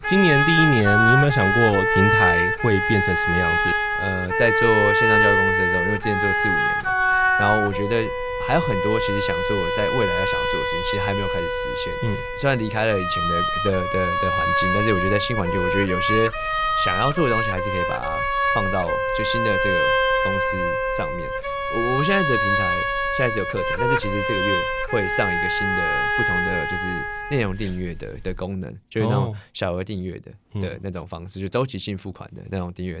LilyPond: \new Staff \with { instrumentName = "oboe" } { \time 4/4 \tempo 4 = 70 gis'4 fis'8 gis'8 a'4 gis'4~ | gis'4 a'2 gis'4 | fis'4 b'2.~ | b'2. dis''4 |
cis''2 b'8 cis''8 dis''4 | cis''8 c''8 cis''4 c''2~ | c''4 cis''2~ cis''8 c''16 ais'16 | c''4 gis'2. | }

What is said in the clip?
今年第一年，你有没有想过平台会变成什么样子？呃，在做线上教育公司的时候，因为之前做了四五年嘛，然后我觉得还有很多其实想做，在未来要想要做的事情，其实还没有开始实现。嗯，虽然离开了以前的的的的环境，但是我觉得在新环境，我觉得有些想要做的东西，还是可以把它放到就新的这个公司上面。我我们现在的平台。现在只有课程，但是其实这个月会上一个新的、不同的，就是内容订阅的的功能，就是那种小额订阅的、哦、的那种方式，就周期性付款的那种订阅。